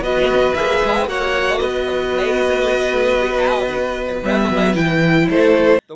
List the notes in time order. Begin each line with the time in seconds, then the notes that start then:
0.00 B3 F#4 B4 D#5
0.54 A#3 G#4 E5
0.83 G#3
1.05 A#3 F#4 C#5 F#5
1.58 B3 B4 D#5
4.22 G3 B3 E5
4.49 F#3
4.74 E3 E4 G5
5.30 A3 A4 C5